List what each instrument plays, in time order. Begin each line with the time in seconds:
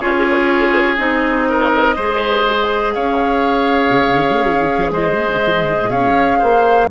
0.00 bassoon C#4, clarinet F4, oboe G#4, flute C#5
0.97 bassoon C4, clarinet D#4, flute D#5
1.49 oboe A#4
1.95 bassoon G#3, clarinet G#4, oboe C5
2.94 bassoon C#4, oboe C#5, flute F5
4.91 bassoon G#3, oboe C5, flute D#5
5.90 bassoon C#4, oboe C#5, flute F5
6.38 bassoon A#3, oboe C5